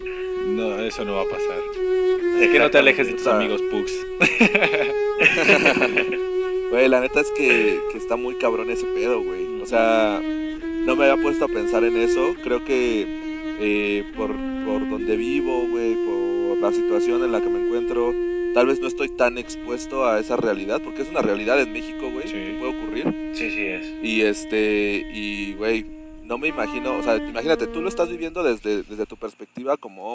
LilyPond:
\new Staff \with { instrumentName = "viola" } { \time 4/4 \tempo 4 = 68 fis'4 gis'4 fis'8 f'8 fis'4~ | fis'4 gis'4 fis'2 | gis'4 fis'2 dis'4 | e'4 f'4 dis'2 |
c'4 f'2.~ | f'2 dis'2~ | dis'1~ | dis'2 d'4 ais4 | }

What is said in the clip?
no, eso no va a pasar. Así que no te alejes de tus amigos Pugs. Güey, la neta es que, que está muy cabrón ese pedo, güey. O sea, no me había puesto a pensar en eso. Creo que eh, por, por donde vivo, güey, por la situación en la que me encuentro, tal vez no estoy tan expuesto a esa realidad, porque es una realidad en México, güey, Sí. que puede ocurrir. Sí, sí es. Y este, y güey, no me imagino, o sea, imagínate, tú lo estás viviendo desde, desde tu perspectiva como